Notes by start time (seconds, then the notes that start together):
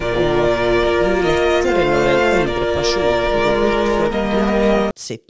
0.00 A#2 F4 A#4 D5
0.84 A#3
1.22 D#5
1.64 A3 C5 F5
2.45 A#3 A#4 D5
3.31 G#3
4.09 G3 A#3 D#5